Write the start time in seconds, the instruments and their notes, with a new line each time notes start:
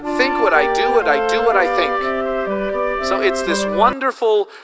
0.00 bassoon D4, clarinet F4, oboe D5, flute A5
0.49 bassoon A#3, clarinet G4, flute G5
1.00 bassoon A3, clarinet A4, oboe C5, flute F5
1.49 bassoon B3, clarinet G4, oboe D5
1.99 bassoon C4, flute E5
2.24 oboe C5
2.45 bassoon G3, oboe B4, flute D5
2.71 bassoon B3, oboe D5
2.97 bassoon C4, flute E5
3.22 oboe C5
3.45 bassoon G3, flute D5
3.71 oboe B4
3.86 clarinet F4